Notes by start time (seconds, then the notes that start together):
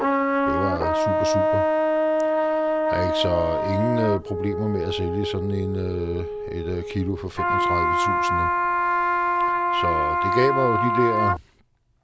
0.00 C#4
0.81 D#4
4.20 G#4
7.37 F4